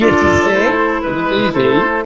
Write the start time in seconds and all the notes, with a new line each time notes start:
0.00 D4 F4 A4 D5
0.49 A3 E4 C5
1.01 G#3 B4
1.52 A3 A4 C5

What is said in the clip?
pero según yo hay ¿16? más. Yo conté 16, Sí.